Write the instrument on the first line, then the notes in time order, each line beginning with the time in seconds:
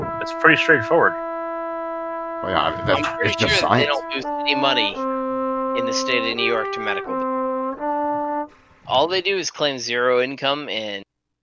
trombone
0.00 E4
4.22 D4
4.94 C4
6.36 G4
7.06 C4
7.77 D4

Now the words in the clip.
It's pretty straightforward. Well, yeah, that's, I'm it's pretty just sure that science. they don't lose any money in the state of New York to medical bills. All they do is claim zero income, and